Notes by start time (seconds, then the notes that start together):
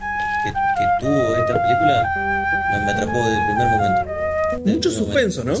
0.00 G#5
0.54 G5
0.75 F5
1.01 D#5
1.52 F5
2.03 G5
3.06 G#5
3.56 G5
3.78 F5
4.05 D#5